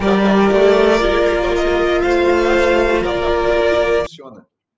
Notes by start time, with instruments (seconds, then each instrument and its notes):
0.00 cello G3, viola G4, violin A#4 D5
0.51 cello A3
0.99 cello A#3, viola F4
1.55 violin D#5
2.01 cello A3, violin C5 F5
3.03 cello A#3, violin A#4 D5